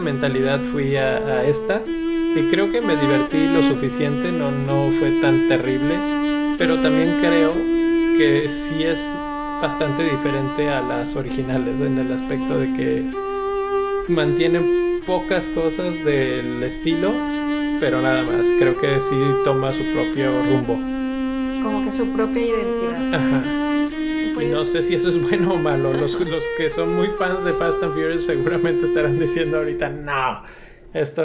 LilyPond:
\new Staff \with { instrumentName = "viola" } { \time 4/4 \tempo 4 = 64 b4 a4 e'4 d'8 cis'8 | b4 e'4 d'4 c'8 d'8 | e'4 d'2. | c'2 g'4 f'4 |
dis'2 d'4 dis'8 f'8 | g'4 dis'8 d'8 c'2 | ais8 c'8 d'8 dis'8 f'2 | ais'8 gis'8 g'4 f'2 | }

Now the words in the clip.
mentalidad fui a, esta. Y creo que me divertí lo suficiente, no, no fue tan terrible. Pero también creo que sí es bastante diferente a las originales en el aspecto de que mantienen pocas cosas del estilo, pero nada más. Creo que sí toma su propio rumbo. Como que su propia identidad. Ajá. y pues no sé si eso es bueno o malo. Los, los que son muy fans de Fast and Furious seguramente estarán diciendo ahorita, no, esto